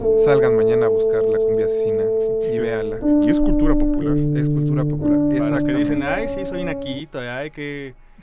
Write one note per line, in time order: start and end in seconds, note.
0.00 3.00 A3
3.01 4.00 D4
4.00 5.00 D3
5.01 5.99 D4
5.99 6.99 C#4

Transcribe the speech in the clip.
Salgan mañana a buscar la cumbia asesina y véanla. Y es cultura popular. Es cultura popular. Para los que dicen, ay, sí, soy naquito, ay, qué,